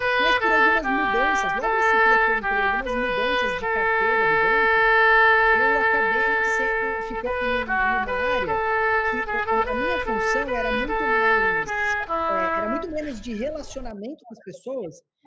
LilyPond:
\new Staff \with { instrumentName = "oboe" } { \time 4/4 \tempo 4 = 149 b'4 a'4 g'2 | a'2 g'4 b'4~ | b'4 a'2.~ | a'1~ |
a'2 b'4 fis'4 | b'4 a'2 gis'8 a'8 | b'4 a'4 b'4 a'4~ | a'4 gis'4 e'2 | }